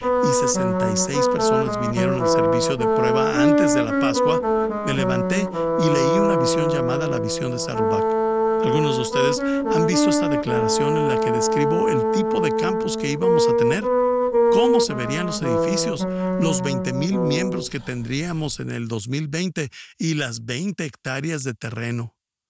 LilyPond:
\new Staff \with { instrumentName = "bassoon" } { \time 4/4 \tempo 4 = 109 b4 fis4 b8 a8 gis8 fis8 | e4 a4 d'4 cis'8 b8 | a8 gis8 fis4 e2~ | e2 a2~ |
a8 b8 cis'8 a8 d'4 a4~ | a1 | ais4 b4 ais4 gis4 | e4 fis2 b,4 | }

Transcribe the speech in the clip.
y 66 personas vinieron al servicio de prueba antes de la Pascua, me levanté y leí una visión llamada la visión de Saddleback. Algunos de ustedes han visto esta declaración en la que describo el tipo de campus que íbamos a tener, cómo se verían los edificios, los 20.000 miembros que tendríamos en el 2020 y las 20 hectáreas de terreno.